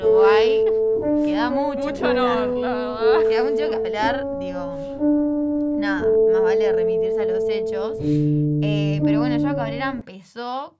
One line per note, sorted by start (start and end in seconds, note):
0.00 1.00 A3
1.01 1.48 D4
1.48 1.98 C#4
2.01 2.99 B3
2.99 3.99 A3
4.01 4.98 C#4
4.98 5.98 D4
6.00 8.00 A3
8.00 8.99 D3
8.99 9.47 D4
9.47 9.97 C#4